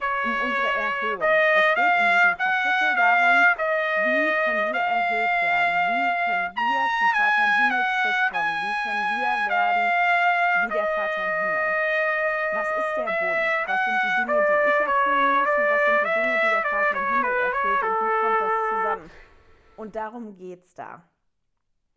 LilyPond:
\new Staff \with { instrumentName = "trumpet" } { \time 4/4 \tempo 4 = 101 cis''2 dis''4 f''4 | fis''4 f''4 dis''2 | f''2. ais''4 | gis''4 fis''4 gis''2 |
f''2 dis''2~ | dis''2 e''4 fis''4 | d''4 cis''4 d''4 e''4 | d''8 cis''8 b'8 cis''8 a'2 | }